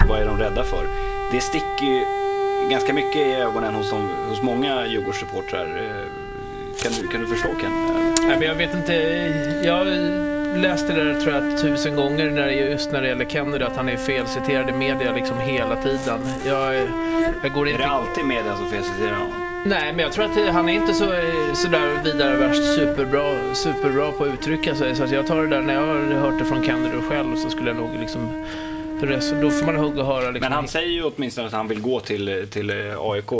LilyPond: \new Staff \with { instrumentName = "cello" } { \time 4/4 \tempo 4 = 64 g'1~ | g'2.~ g'8 f'8 | e'4 d'2.~ | d'2~ d'8 c'4.~ |
c'4. g'8 e'8 f'4.~ | f'4. e'4 f'4 d'8~ | d'8 g'4. dis'2~ | dis'2. d'4 | }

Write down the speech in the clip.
Vad är de rädda för? Det sticker ju ganska mycket i ögonen hos, de, hos många Djurgårdssupportrar. Eh, Kan du, kan du förstå Ken? Eller? Nej, men jag vet inte. Jag läste det där tror jag tusen gånger när just när det gäller Kennedy, att han är felciterad i media liksom hela tiden. Jag, jag går Är inte... det alltid media som felciterar honom? Nej, men jag tror att han är inte så, så där vidare värst superbra, superbra på att uttrycka sig. Så att jag tar det där, när jag har hört det från Kennedy själv så skulle jag nog liksom... res- Då får man hugga och höra liksom... Men han säger ju åtminstone att han vill gå till, till AIK.